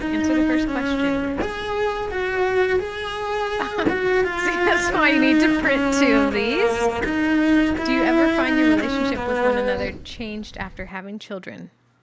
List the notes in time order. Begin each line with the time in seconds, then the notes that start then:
0.00 D#4
0.67 C#4
1.41 G#4
2.10 F#4
2.79 G#4
3.89 F#4
4.24 F4
4.93 D#4
5.64 C#4
6.32 A#3
7.04 D#4
7.77 E4
8.44 D#4
8.80 C#4
9.16 B3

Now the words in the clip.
Answer the first question. bring up the thing so I can see it. See, that's why you need to print two of these. But I know. Do you ever find your relationship with one another changed after having children?